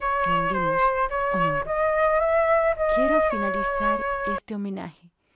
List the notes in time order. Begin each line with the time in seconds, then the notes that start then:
0.01 C#5
0.53 C5
1.09 C#5
1.65 D#5
2.19 E5
2.76 D#5
3.29 C#5